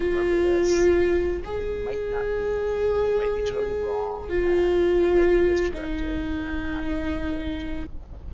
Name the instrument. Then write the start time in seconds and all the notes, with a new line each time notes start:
viola
0.00 F4
1.44 G#4
4.29 F4
5.73 D#4